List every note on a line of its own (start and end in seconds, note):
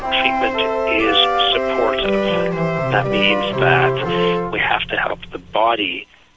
0.00 1.01 C4
0.00 0.53 E4
0.00 0.99 C5
0.00 0.51 G5
0.51 1.02 A4
0.51 1.02 E5
0.99 1.50 B3
0.99 3.26 G4
0.99 1.49 D5
0.99 1.51 F5
1.50 2.00 C4
1.50 2.01 C5
1.50 2.02 E5
2.01 2.27 G3
2.01 2.51 B4
2.01 2.52 D5
2.28 2.53 F3
2.51 2.78 E3
2.51 3.02 C5
2.51 2.91 E5
2.78 3.03 C3
2.91 3.02 F5
3.02 3.51 G3
3.02 3.52 B4
3.02 3.51 D5
3.26 3.51 F4
3.51 4.01 C3
3.51 4.01 E4
3.51 4.03 G4
3.51 4.52 C5
4.04 4.54 F3
4.04 4.54 F4
4.04 4.54 A4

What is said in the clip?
treatment is supportive. That means that we have to help the body